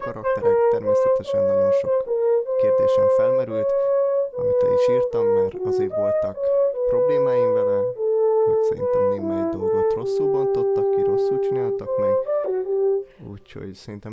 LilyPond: \new Staff \with { instrumentName = "horn" } { \time 4/4 \tempo 4 = 147 cis''8 c''8 ais'4 c''4 cis''4~ | cis''8 c''8 ais'4 c''2~ | c''8 cis''2 b'4.~ | b'8 ais'4 fis'4 dis''4 cis''8~ |
cis''8 b'2. a'8~ | a'4. b'4 e'4 a'8~ | a'8 g'2.~ g'8~ | g'4 c''4 d''8 fis'8 g'4 | }